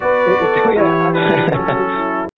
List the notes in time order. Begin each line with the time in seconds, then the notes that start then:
0.00 B3 F#4 B4 D5
0.40 A4
0.75 E3 E4 G4 C#5
1.13 D4 B4
1.50 F#3 C#4 F#4 A4
1.93 E4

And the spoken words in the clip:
te, te voy a, a decir.